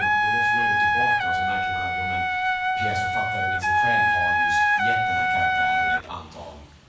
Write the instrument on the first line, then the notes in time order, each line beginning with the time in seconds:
trumpet
0.00 G#5
1.19 F#5
3.62 G#5
4.78 F#5